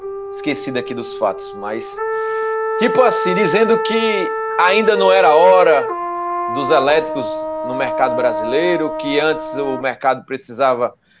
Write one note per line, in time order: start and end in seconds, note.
0.00 1.96 G4
1.96 4.91 A4
4.94 5.88 A#4
5.88 6.86 F4
6.91 9.83 D#4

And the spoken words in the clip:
esquecido aqui dos fatos, mas tipo assim, dizendo que ainda não era hora dos elétricos no mercado brasileiro, que antes o mercado precisava